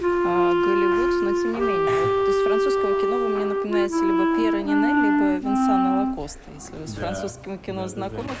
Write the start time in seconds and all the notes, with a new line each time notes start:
0.00 F4
1.56 G4
3.68 F4
3.88 E4
4.63 D4
5.40 C4